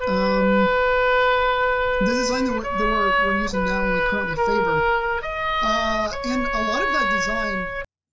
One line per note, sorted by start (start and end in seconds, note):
0.00 2.61 B4
2.62 3.49 C#5
3.53 4.36 B4
4.36 5.22 A#4
5.22 6.09 D#5
6.11 7.85 C#5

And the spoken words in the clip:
Um, the design that we're, that we're, we're using now and we currently favor, uh, and a lot of that design,